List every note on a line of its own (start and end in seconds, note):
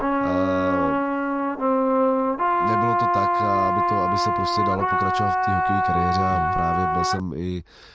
0.00 1.58 C#4
1.58 2.38 C4
2.38 4.78 F4
4.79 7.19 F#4